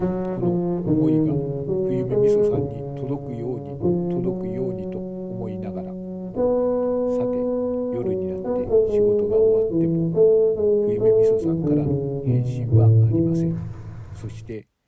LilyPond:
\new Staff \with { instrumentName = "tuba" } { \time 4/4 \tempo 4 = 142 fis4 f4 dis4 cis4 | fis4 gis4 cis2~ | cis4 f4 fis2~ | fis2. b4~ |
b2. fis4 | b8 a8 gis4 a4 e4 | a4 gis4 a4 e8 d8 | cis4 b,4 a,4 e4 | }